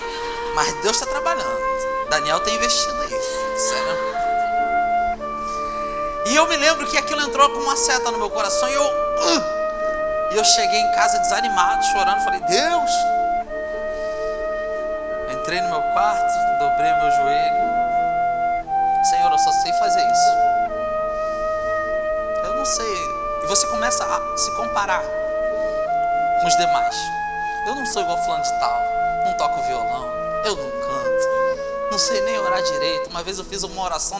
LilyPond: \new Staff \with { instrumentName = "flute" } { \time 4/4 \tempo 4 = 58 ais'4 c''4 d''4 c''4 | f''4 d''2 ais'4 | d''4 dis''4 f''4 g''4 | f''4 dis''2 f''4~ |
f''2 g''4 f''4 | dis''2 d''2 | dis''4 f''4 gis''4 f''4~ | f''4 dis''8 cis''8 c''8 cis''8 c''4 | }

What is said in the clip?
Mas Deus está trabalhando. Daniel está investindo aí. Sério. E eu me lembro que aquilo entrou com uma seta no meu coração e eu. E eu cheguei em casa desanimado, chorando. Falei, Deus. Entrei no meu quarto, dobrei meu joelho. Senhor, eu só sei fazer isso. Eu não sei. E você começa a se comparar com os demais. Eu não sou igual fulano de tal. Não toco violão. Eu não canto. Não sei nem orar direito. Uma vez eu fiz uma oração